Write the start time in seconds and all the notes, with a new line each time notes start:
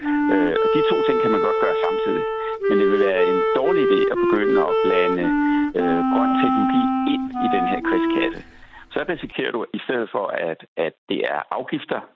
0.00 D4
0.51 A4
2.60 G4
3.12 A4
3.61 G4
4.11 F4
4.39 G4
4.65 A4
5.18 D4
5.76 C4
7.30 B3
7.80 E4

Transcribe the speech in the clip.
Øh, og de to ting kan man godt gøre samtidig. Men det vil være en dårlig idé at begynde at blande øh, grøn teknologi ind i den her krigskasse. Så risikerer du, i stedet for at, at det er afgifter,